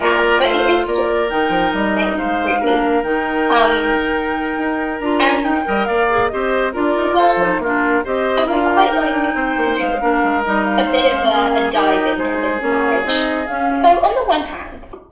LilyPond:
<<
  \new Staff \with { instrumentName = "flute" } { \time 4/4 \tempo 4 = 138 d''4 f''4 d''4 g''4 | dis''4 f''2 g''4~ | g''2.~ g''8 ais''8~ | ais''8 g''4 f''4 dis''4 d''8~ |
d''8 c''4 ais'4 dis''4 f''8~ | f''8 g''2 f''4. | dis''8 f''2~ f''8 dis''4 | c''4 cis''4 dis''4 f''4 | }
  \new Staff \with { instrumentName = "oboe" } { \time 4/4 ais'4 c''4 ais'2~ | ais'4 c''4 ais'2~ | ais'1~ | ais'4 dis''8 d''4 c''4 ais'8~ |
ais'8 a'4 f'4 c''4 ais'8~ | ais'4. c''4. ais'4~ | ais'4 c''4 ais'8 gis'8 g'4 | gis'1 | }
  \new Staff \with { instrumentName = "clarinet" } { \time 4/4 f'2. dis'4~ | dis'2 d'4 dis'4~ | dis'2.~ dis'8 f'8~ | f'8 dis'8 ais'4 gis'8 g'4 f'8~ |
f'4 dis'8 d'4 g'4 f'8~ | f'8 dis'2~ dis'8 d'4 | dis'4. cis'16 c'16 cis'4 dis'4~ | dis'4 cis'4 dis'4 cis'4 | }
  \new Staff \with { instrumentName = "bassoon" } { \time 4/4 ais4 a4 ais4 dis8 f8 | g4 gis4 ais4 dis4~ | dis2~ dis8 dis'4 d'8~ | d'8 dis'8 g8 ais4 c'4 d'8 |
dis'8 f'8 f8 ais4 c'4 d'8~ | d'8 dis'8 d'8 c'8 ais8 gis8 ais8 gis8 | g4 gis4 ais4 dis4 | gis4 ais4 c'4 cis'4 | }
>>